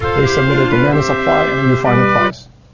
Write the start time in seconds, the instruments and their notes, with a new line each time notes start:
0.00 double bass F4, clarinet A4, trumpet C5, oboe F5
0.22 double bass E4, clarinet G4
0.47 double bass D4, clarinet F4
0.70 trumpet B4
0.90 double bass C4, clarinet G4, trumpet C5, oboe E5
1.84 double bass G3, trumpet B4, oboe D5
2.17 clarinet F4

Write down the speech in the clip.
They submit a demand and supply, and then you find a price.